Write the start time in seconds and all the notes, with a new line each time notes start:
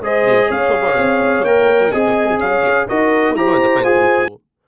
0.00 G#3 G#4 C5 D#5
0.48 C#4 C#5 F5
0.97 C4
1.43 A#3 A#4 G5
1.91 C4 G#4 D#5 G#5
2.39 C#4 C#5 F5
2.88 D#4 F#4 A#4 D#5
3.34 E4 G4 C5 A#5
3.83 F4 G#4 G#5